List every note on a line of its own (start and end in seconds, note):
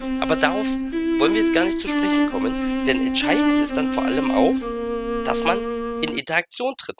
0.00 0.91 C4
0.92 1.84 E4
1.86 2.29 D4
2.29 3.21 C4
3.21 3.67 D4
3.68 4.60 C4
4.61 6.18 A#3